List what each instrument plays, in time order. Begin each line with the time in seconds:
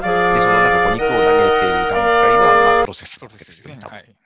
0.00 bassoon F3, clarinet G#4, oboe D5, flute F5
0.97 bassoon D#3, clarinet A#4, oboe D#5, flute F#5
1.92 bassoon A#3, oboe D5, flute F5
2.39 clarinet G#4